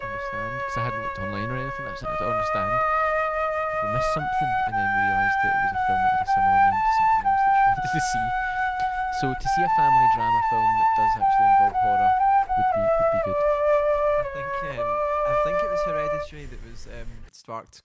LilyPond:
\new Staff \with { instrumentName = "flute" } { \time 4/4 \tempo 4 = 118 cis''1 | dis''1~ | dis''16 fis''4 g''2 fis''8.~ | fis''16 g''4 a''4 g''4 fis''8.~ |
fis''2~ fis''8 g''8 a''4 | ais''8 a''4. g''4 fis''4 | g''8 fis''8 e''4 d''2 | cis''4 d''2. | }